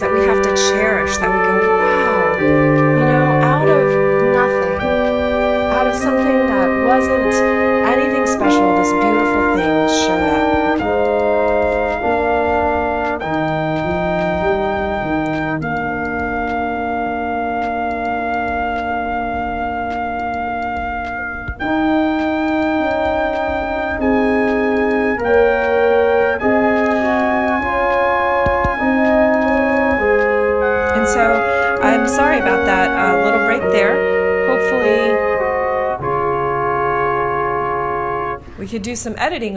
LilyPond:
<<
  \new Staff \with { instrumentName = "trumpet" } { \time 4/4 \tempo 4 = 50 d''1 | g''4 dis''2 f''4 | g''4 f''2 g''4~ | g''4 f''2.~ |
f''2 g''2 | gis''4 g''4 gis''2~ | gis''4. fis''8 f''8 fis''16 gis''16 fis''8 f''8 | dis''2 cis''2 | }
  \new Staff \with { instrumentName = "horn" } { \time 4/4 b'4 a'8 b'8 c''4 b'4 | d''4 c''2 ais'4~ | ais'4 c''4 ais'2~ | ais'1~ |
ais'1 | gis'4 cis''4 dis''4 cis''4 | dis''8 cis''8 c''4 cis''2~ | cis''4 c''4 gis'2 | }
  \new Staff \with { instrumentName = "trombone" } { \time 4/4 g'4 a'4 g'8 fis'8 g'4~ | g'2 gis'4 f'4 | dis'8 d'8 dis'4 d'4 dis'4~ | dis'4 d'2.~ |
d'2 dis'2~ | dis'4 ais'4 gis'8 fis'8 f'4 | dis'4 gis'2 cis'4 | ais'4 gis'8 fis'8 f'2 | }
  \new Staff \with { instrumentName = "tuba" } { \time 4/4 g4 fis4 d4 g4 | b4 c'2 d'4 | dis'4 gis4 ais4 dis8 f8 | g8 dis8 ais2.~ |
ais2 dis'4 cis'4 | c'4 ais4 c'4 cis'4 | c'4 gis4 cis'8 c'8 ais8 gis8 | fis4 gis4 cis2 | }
>>